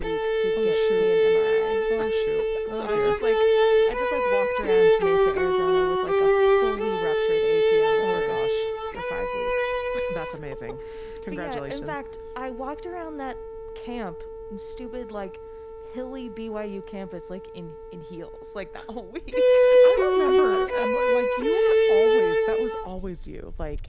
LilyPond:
\new Staff \with { instrumentName = "violin" } { \time 4/4 \tempo 4 = 84 a'1 | gis'8 a'4 b'4 a'8 g'8 fis'8~ | fis'8 g'4 a'2~ a'8~ | a'8 b'2 a'4.~ |
a'1~ | a'1~ | a'2. b'4 | fis'4 b'4 a'2 | }